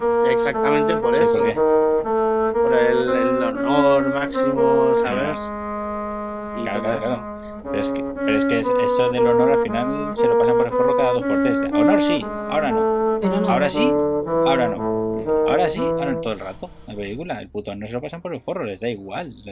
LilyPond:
\new Staff \with { instrumentName = "bassoon" } { \time 4/4 \tempo 4 = 118 ais4 a4 ais4 dis4 | a4 ais4 c'4 cis'4~ | cis'8 c'8 ais4 gis2~ | gis2. cis4 |
cis'4 b4 ais4 gis4 | ais4 b4 cis'4 d'4 | gis4 a4 fis4 d4 | e4 a,4 dis4 e4 | }